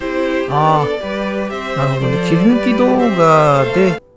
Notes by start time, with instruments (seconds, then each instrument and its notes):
0.00 cello C4, viola E4, violin G4 C5
0.47 cello B3, viola D4, violin D5
0.75 violin A4
0.99 cello G3, viola G4, violin B4
1.49 cello C4, violin C5 E5
2.00 cello F3, viola A4, violin D5
2.46 cello G3, viola G4, violin B4
2.97 cello C4, violin C5 E5
3.25 cello B3
3.48 cello A3, viola A4, violin F5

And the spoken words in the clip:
ああ、なるほどね。切り抜き動画で、